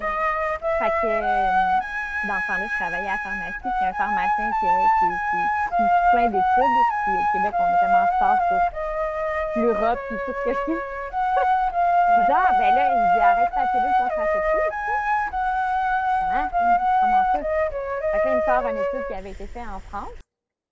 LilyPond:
\new Staff \with { instrumentName = "flute" } { \time 4/4 \tempo 4 = 100 dis''4 e''4 fis''4 gis''4~ | gis''2 fis''8 gis''4 a''8~ | a''8 gis''4 f''4 fis''8 ais''8 gis''8~ | gis''8 f''4 fis''8 f''8 dis''4.~ |
dis''8 cis''2 fis''4 f''8~ | f''8 fis''4 f''4 fis''4 dis''8~ | dis''8 gis''4 fis''2 f''8 | fis''4 dis''8 cis''8 dis''4 cis''4 | }